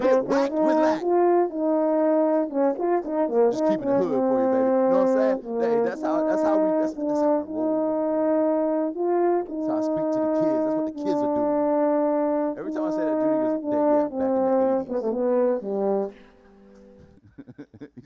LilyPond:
\new Staff \with { instrumentName = "horn" } { \time 4/4 \tempo 4 = 119 c'8 cis'8 dis'4 f'4 dis'4~ | dis'4 cis'8 f'8 dis'8 ais8 dis'8 cis'8 | c'2~ c'8. ais4 dis'16~ | dis'4.~ dis'16 d'4 dis'4~ dis'16~ |
dis'4.~ dis'16 f'4 dis'4~ dis'16~ | dis'4.~ dis'16 d'2~ d'16~ | d'4 dis'2 d'4 | c'4. b16 a16 b4 g4 | }